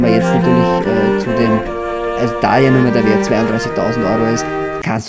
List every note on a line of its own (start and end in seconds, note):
0.00 0.82 F3
0.00 0.21 A3
0.00 0.40 C4
0.00 0.21 F4
0.21 0.41 A#3
0.21 0.41 G4
0.41 0.82 C4
0.41 0.83 F4
0.41 0.84 A4
0.82 1.23 G3
0.82 1.24 D4
0.82 1.24 G4
0.82 1.25 A#4
1.24 1.63 A3
1.24 1.66 C4
1.24 2.47 F4
1.24 1.65 C5
1.63 2.66 A#3
1.63 2.47 A#3
1.63 3.60 D5
2.47 2.87 F4
2.47 4.42 A#4
2.66 2.86 G#3
2.86 3.27 G3
2.86 3.27 G4
3.27 3.69 A#3
3.27 3.48 G#4
3.49 3.70 F4
3.61 4.82 D#5
3.69 4.82 D#3
3.69 4.82 G4
4.42 4.82 G4